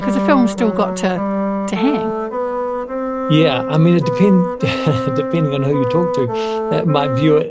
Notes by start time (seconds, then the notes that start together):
0.00 G3
0.56 F#3
1.15 G3
1.74 A3
2.29 B3
2.87 C4
4.00 B3
4.58 C4
5.70 B3
6.26 A3
6.86 C4